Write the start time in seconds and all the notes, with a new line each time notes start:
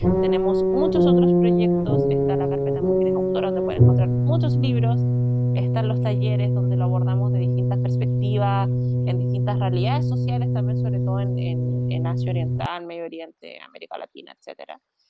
0.03 F#3
0.93 F3
1.87 C#3
2.80 F#3
3.78 B2